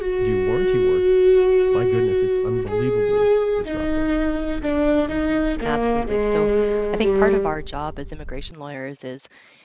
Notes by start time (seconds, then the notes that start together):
0.00 F#4
2.67 G#4
3.65 D#4
4.62 D4
5.08 D#4
5.61 A#3
6.07 G#3
7.02 G3